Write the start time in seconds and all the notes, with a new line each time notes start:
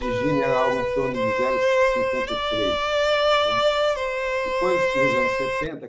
0.01 B4
1.14 C5
2.26 D5
3.95 C5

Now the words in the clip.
de Gini era algo em torno de 0,53. Né? Depois, nos anos 70,